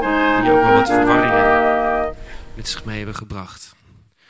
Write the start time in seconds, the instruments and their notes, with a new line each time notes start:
0.00 bassoon G#3, clarinet D#4, oboe C5, flute G#5
0.43 bassoon A#3, oboe A#4, flute G5
0.64 clarinet C4
0.85 bassoon A#2, clarinet D4, oboe G#4, flute F5
1.05 oboe G4, flute D#5
1.25 bassoon D#3, clarinet A#3